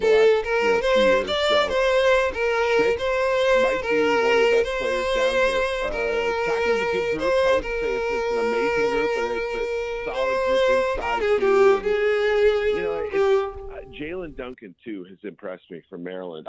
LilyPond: \new Staff \with { instrumentName = "violin" } { \time 4/4 \tempo 4 = 142 a'4 ais'4 c''4 d''4 | c''4. ais'4. c''4~ | c''4 ais'2 c''4~ | c''2 ais'2~ |
ais'4 c''4 ais'2~ | ais'1 | c''2 ais'8 gis'8 g'4 | gis'2. g'4 | }